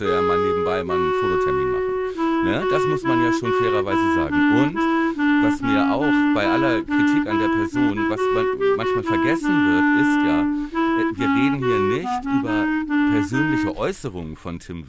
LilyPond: \new Staff \with { instrumentName = "clarinet" } { \time 4/4 \tempo 4 = 140 gis'2 fis'2~ | fis'4 e'4 fis'4 e'4 | fis'4 e'4 d'4 e'4 | d'4 cis'4 d'4 e'4 |
d'4 e'4 d'8 e'8 fis'4 | g'8 fis'8 e'4 d'2~ | d'4 e'4 cis'4 fis'4 | b8 cis'8 dis'4 d'4 dis'4 | }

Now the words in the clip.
du ja mal nebenbei mal einen Fototermin machen. Ne? Das muss man ja schon fairerweise sagen. Und was mir auch bei aller Kritik an der Person, was man manchmal vergessen wird, ist ja, äh, wir reden hier nicht über persönliche Äußerungen von Tim